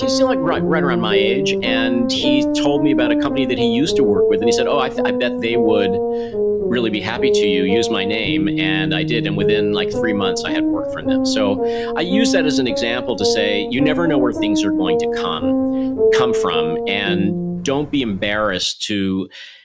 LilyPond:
\new Staff \with { instrumentName = "tuba" } { \time 4/4 \tempo 4 = 109 c'4 f4 g4 c'4 | d'4 dis'8 d'8 c'8 ais8 gis8 a8 | ais4 b4 ais4. gis8 | fis4 gis4 ais4 dis4~ |
dis4 gis4 b8 ais8 dis'8 cis'8 | c'4 ais4 c'4 cis'4 | ais4 c'8 d'8 dis'4 ais4 | c'4 a4 ais4 f4 | }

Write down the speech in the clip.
He's still like right, right around my age. And he told me about a company that he used to work with. And he said, Oh, I, th- I bet they would really be happy to you use my name and i did and within like three months i had work from them so i use that as an example to say you never know where things are going to come come from and don't be embarrassed to